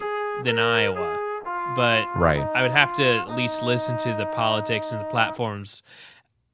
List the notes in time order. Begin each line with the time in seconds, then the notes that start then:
0.00 G#4
0.46 A#4
0.95 G#4
1.45 F4
2.35 D#4
2.80 F4
3.29 D#4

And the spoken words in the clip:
than Iowa, but Right. I would have to at least listen to the politics and the platforms.